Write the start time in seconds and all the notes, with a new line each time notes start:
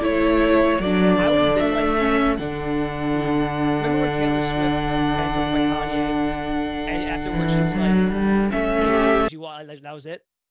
0.00 A3 E4 A4 C#5
0.79 F#3 D4 D5
1.20 D3
1.59 A3 E5
1.98 C#4
2.36 D3 D4 F#5
7.32 E3
7.74 F#3
8.10 G3
8.50 A3 C#4 E5
8.86 G4